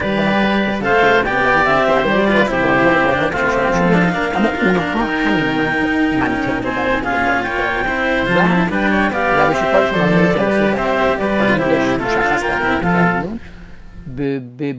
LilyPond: <<
  \new Staff \with { instrumentName = "clarinet" } { \time 4/4 \tempo 4 = 145 d''2 f''4 g''4 | e''4 d''4 c''2 | f''1 | g''1 |
gis''4 f''4 g''2 | a''4 g''4 f''4 e''4 | d''2 e''4 d''4 | c''4 f''4 g''4 f''4 | }
  \new Staff \with { instrumentName = "oboe" } { \time 4/4 b'2 c''4 d''4~ | d''8 c''4 b'8 g'2 | f'8 g'8 a'4 ais'2~ | ais'1 |
c''4 gis'4 cis''4 c''4~ | c''4 b'8 cis''8 d''4 c''4~ | c''4 b'4 c''4 b'4 | g'4 a'4 ais'4 a'4 | }
  \new Staff \with { instrumentName = "cello" } { \time 4/4 g'2 a'4 g'4~ | g'4. f'8 e'4. d'8 | c'4. d'16 dis'16 d'8 dis'8 f'8 d'8 | dis'1~ |
dis'4 f'2 e'4 | f'8 e'8 d'4 g'2 | a'4 g'2~ g'8 f'8 | e'4 f'4. e'8 f'4 | }
  \new Staff \with { instrumentName = "cello" } { \time 4/4 g2 a4 b4 | c'4 g4 c4 c'8 ais8 | a4 f4 ais8 c'8 d'8 ais8 | dis'4 dis4 dis'4 cis'4 |
c'4 cis'4 ais4 c'4 | f4 g4 b4 c'4 | f4 g4 c'4 g4 | c4 a8 d'8 ais8 c'8 f4 | }
>>